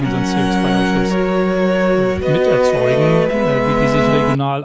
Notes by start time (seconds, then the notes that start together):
0.00 F#3 C#4 A#4 F#5
1.10 F#4 C#5
2.20 B3 B4 D#5
2.73 A3
3.28 G#3 B3 E5